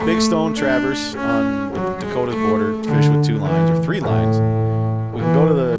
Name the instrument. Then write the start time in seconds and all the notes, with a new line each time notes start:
double bass
0.00 A3
0.56 D4
1.15 C#4
1.76 F#3
2.02 G#3
2.31 A3
2.88 D3
3.46 E3
4.05 A2
5.20 E3